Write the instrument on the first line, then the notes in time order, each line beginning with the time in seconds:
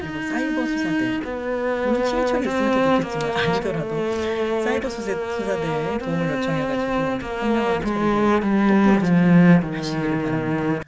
cello
0.00 D#4
1.24 B3
2.44 C4
3.02 A#3
3.62 A3
4.82 A#3
5.99 C4
7.21 A#3
7.83 G#3
8.42 G3
9.01 F3
9.62 D#3